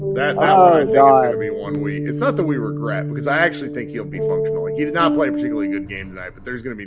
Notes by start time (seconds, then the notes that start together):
0.00 G3
0.84 A3
1.63 D3
4.16 A3
4.98 D4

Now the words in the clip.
That that Oh, one I think is going to be one we. It's not that we regret because I actually think he'll be functional. Like he did not play a particularly good game tonight, but there's going to be